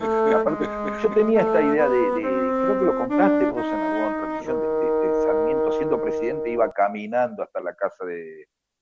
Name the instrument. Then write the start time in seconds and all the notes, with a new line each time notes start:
bassoon
0.00 A3
0.45 G#3
1.34 A3
1.76 B3
2.21 C4
3.08 D4
3.55 D#4
4.45 D#3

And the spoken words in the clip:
Y aparte, yo tenía esta idea de, de- creo que lo contaste vos en alguna otra misión, de, de- de Sarmiento siendo presidente iba caminando hasta la casa de...